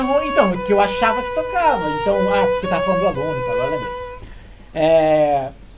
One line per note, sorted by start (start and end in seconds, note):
0.00 0.53 C#5
0.54 1.59 B4
1.60 2.11 A#4
2.11 2.62 B4
2.62 3.14 C#5
3.14 4.20 B4